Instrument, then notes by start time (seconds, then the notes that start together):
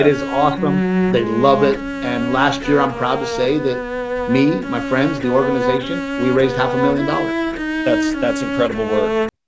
cello
0.00 C#4
0.57 F#3
1.15 G#3
1.74 C#4
2.63 B3
2.90 A#3
3.48 B3
4.63 C#4
5.23 B3
5.81 C#4
6.39 B3
6.97 E4
7.56 D#4
8.13 C#4
8.73 A3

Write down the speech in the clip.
It is awesome. They love it. And last year, I'm proud to say that me, my friends, the organization, we raised half a million dollars. That's that's incredible work.